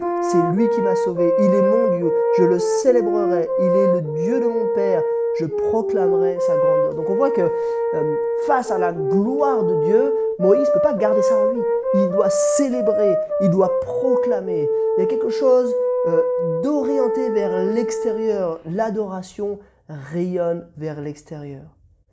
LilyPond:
\new Staff \with { instrumentName = "horn" } { \time 4/4 \tempo 4 = 104 f'4 ais'4 c''4. ais'8~ | ais'8 a'8 f'4 c''4 ais'4~ | ais'4. gis'8 g'4 c''4 | ais'2. a'8 g'8 |
a'2 d''4 c''4 | ais'8 c''8 d''4 dis''4 d''8 c''8 | b'4 a'2 b'4~ | b'4 a'2. | }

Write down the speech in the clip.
C'est lui qui m'a sauvé. Il est mon Dieu. Je le célébrerai. Il est le Dieu de mon Père. Je proclamerai sa grandeur. Donc on voit que euh, face à la gloire de Dieu, Moïse ne peut pas garder ça en lui. Il doit célébrer, il doit proclamer. Il y a quelque chose euh, d'orienter vers l'extérieur. L'adoration rayonne vers l'extérieur.